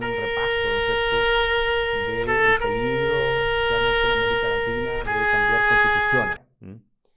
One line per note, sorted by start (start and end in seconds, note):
0.01 2.26 A#4
2.26 2.59 A4
2.60 5.04 A#4
5.05 6.36 G#4